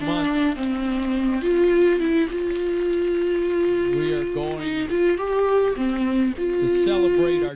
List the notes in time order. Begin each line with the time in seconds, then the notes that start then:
0.00 D4
0.56 C4
1.41 F4
1.99 E4
2.30 F4
4.58 D#4
4.89 F4
5.17 G4
5.75 C4
6.37 F4